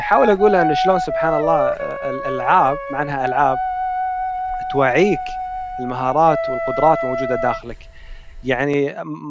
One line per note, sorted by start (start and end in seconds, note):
0.00 0.34 G#5
0.37 1.06 F#5
1.07 1.41 E5
1.41 1.76 D5
1.77 3.13 C#5
3.13 6.23 F#5
6.23 7.61 E5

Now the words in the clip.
أحاول أقوله انه شلون سبحان الله آه، الألعاب مع إنها ألعاب توعيك المهارات والقدرات موجودة داخلك. يعني